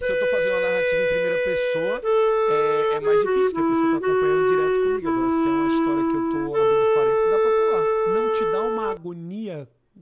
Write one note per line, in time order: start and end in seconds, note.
0.01 2.01 B4
2.02 3.01 A4
3.01 3.24 G#4
3.24 3.49 F#4
3.51 3.99 E4
3.99 4.99 F#4
5.01 6.50 E4
6.50 8.97 A4